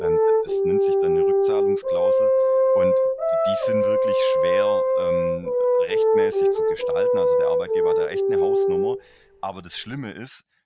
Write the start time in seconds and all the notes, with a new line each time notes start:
0.00 A4
0.47 G4
1.83 C5
3.18 E5
3.61 C5
5.43 B4
5.88 A4
6.32 G4
6.54 A4
6.79 B4
7.67 A4
8.10 G4